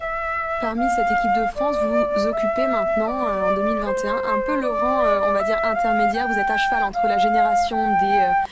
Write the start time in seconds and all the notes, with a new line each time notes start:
0.00 E5
0.76 F5
1.55 D5
2.31 E5
3.07 D5
3.85 C5
4.62 D5
5.38 E5
5.74 F5
6.13 G5
6.93 F5
7.71 G5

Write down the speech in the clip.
Parmi cette équipe de France, vous occupez maintenant, euh, en 2021, un peu le rang, euh, on va dire, intermédiaire. Vous êtes à cheval entre la génération des, euh,